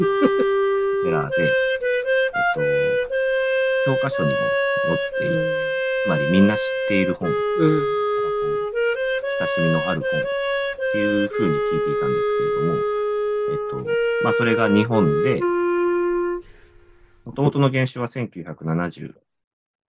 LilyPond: \new Staff \with { instrumentName = "clarinet" } { \time 4/4 \tempo 4 = 117 g'2~ g'8 c''4 b'8 | c''8 f''8 b'4 c''2 | cis''2 c''2~ | c''2 gis'2~ |
gis'4 ais'8 c''8 cis''4. c''8 | cis''4 c''4 gis'2~ | gis'2. ais'4~ | ais'4 gis'4 f'2 | }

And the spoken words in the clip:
セラーで、えっと、教科書にも載っていて、うん、つまりみんな知っている本、うん、こう親しみのある本っていうふうに聞いていたんですけれども、えっと、まあ、それが日本で、もともとの原種は1978